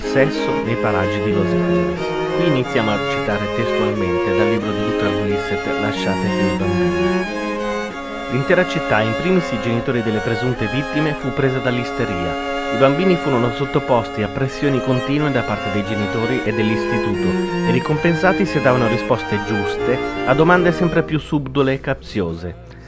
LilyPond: <<
  \new Staff \with { instrumentName = "violin" } { \time 4/4 \tempo 4 = 91 gis'8 ais'8 c''4 cis''4 dis''4 | f''4 dis''4 cis''4 dis''4 | f''4 ais''4 gis''4. fis''8 | f''2. fis''4 |
gis''4 f''2.~ | f''2 dis''4 f''4 | fis''4 gis''4 ais''4~ ais''16 g''8. | gis''4 g''4 f''4 dis''4 | }
  \new Staff \with { instrumentName = "violin" } { \time 4/4 dis'4 gis'2 ais'8 c''8 | cis''4 c''4 ais'4 gis'4~ | gis'4 ais'8 c''8 cis''4 c''4 | cis''1 |
dis''4 cis''2.~ | cis''2 dis''4 cis''4~ | cis''4 b'4 ais'2 | c''4 ais'8 gis'4 g'4. | }
  \new Staff \with { instrumentName = "viola" } { \time 4/4 c'8 cis'8 dis'4 f'4 fis'4 | gis'4. fis'8 f'4 dis'4 | cis'4. dis'8 f'4 dis'8 gis'8~ | gis'2. ais'4 |
gis'1~ | gis'1 | cis'8 dis'8 f'2 dis'4~ | dis'2 d'4 ais4 | }
  \new Staff \with { instrumentName = "cello" } { \time 4/4 gis2 f4 dis4 | cis4 gis4 ais4 c'4 | cis'4 fis4 f8 fis8 gis4 | cis'2 c'4 ais4 |
c'4 cis'2.~ | cis'2 c'4 cis'8 c'8 | ais4 gis4 fis8 f8 dis4 | gis4 ais4 ais,4 dis4 | }
>>